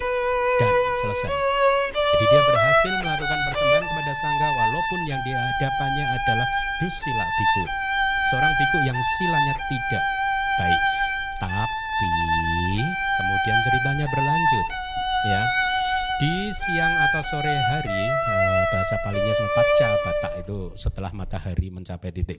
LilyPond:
\new Staff \with { instrumentName = "violin" } { \time 4/4 \tempo 4 = 94 b'2 cis''4 d''4 | e''8 fis''16 g''16 fis''8 d''8 a''2 | g''2. a''4 | g''2 a''4 g''4~ |
g''2 a''2 | g''2 a''4 fis''4~ | fis''2 g''4 fis''4 | e''2 d''2 | }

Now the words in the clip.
Dan selesai. Jadi dia berhasil melakukan persembahan kepada sangga walaupun yang dihadapannya adalah dusila biku. Seorang biku yang silanya tidak baik. Tapi kemudian ceritanya berlanjut ya. Di siang atau sore hari eh, bahasa palingnya pasca batak itu setelah matahari mencapai titik